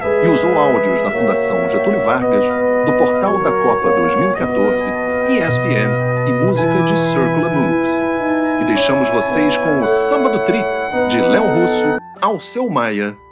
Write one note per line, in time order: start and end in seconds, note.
0.00 1.11 G#3
0.00 1.10 G#4
0.00 1.11 B4
0.00 2.18 E5
1.10 2.19 A#3
1.10 6.55 F#4
1.10 2.20 C#5
2.19 3.25 B3
2.19 3.29 B4
2.19 3.26 D#5
3.25 3.80 F#3
3.25 3.83 A#4
3.25 4.34 C#5
3.83 4.38 A#3
3.83 4.37 C#5
4.34 5.46 B3
4.34 8.72 B4
4.34 6.52 D#5
5.46 6.55 B2
6.55 7.65 E3
6.55 10.91 E4
6.55 9.82 G#5
7.65 8.18 E4
8.18 8.72 D#4
8.72 9.29 C#4
8.72 10.91 C#5
9.30 9.82 B3
9.82 10.92 A3
9.82 11.98 F#5
10.91 11.98 B3
10.91 11.98 D#4
10.91 11.45 B4
11.45 11.98 A4